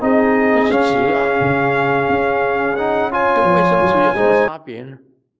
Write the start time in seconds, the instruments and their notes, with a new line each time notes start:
0.00 tuba C4, trombone D#4, horn G#4, trumpet D#5
0.70 trombone C#4, tuba C#4, trumpet F5
1.40 tuba C#3
2.08 tuba C#4
2.76 trombone D#4, trumpet F#5
3.11 trombone F4, horn C#5, trumpet G#5
3.43 tuba F3
3.81 tuba F#3
4.14 tuba G#3, trombone D#4, horn C5